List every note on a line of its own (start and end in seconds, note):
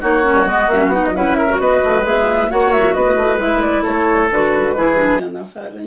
0.00 0.46 A#3
0.00 0.22 D#4
0.00 1.13 F#4
0.00 0.47 C#5
0.22 0.45 C#4
0.46 0.67 G#3
0.46 0.69 B3
0.46 0.70 D#5
0.67 0.87 A#3
0.67 0.91 C#4
0.67 0.93 E5
0.87 1.10 B3
0.87 1.14 D#4
0.87 1.04 F#5
1.04 1.15 D#5
1.14 1.58 C#4
1.14 1.48 E4
1.14 1.37 B4
1.14 1.33 F#5
1.33 1.60 A#4
1.33 1.56 E5
1.48 2.03 F#4
1.58 1.81 B3
1.58 2.50 B4
1.58 2.05 D#5
1.84 2.03 A3
2.03 2.48 G#3
2.03 2.48 G#4
2.03 2.50 E5
2.49 2.94 A#3
2.49 3.39 F#4
2.49 2.94 C#5
2.49 2.72 F#5
2.72 2.93 E5
2.93 3.17 B3
2.93 3.83 B4
2.93 3.38 D#5
3.17 3.37 A3
3.37 3.82 G#3
3.37 4.29 E4
3.37 3.61 E5
3.61 3.83 D5
3.83 4.30 A3
3.83 4.73 A4
3.83 4.30 C#5
4.30 4.75 D3
4.30 4.76 F#4
4.30 5.19 B4
4.76 5.19 E3
4.76 4.97 E4
4.76 5.19 G#4
4.97 5.19 D4